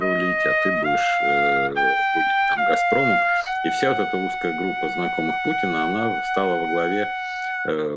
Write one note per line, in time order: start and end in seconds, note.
0.00 0.84 D#5
0.84 1.69 F5
1.75 2.57 G5
2.57 3.43 F5
3.46 7.71 F#5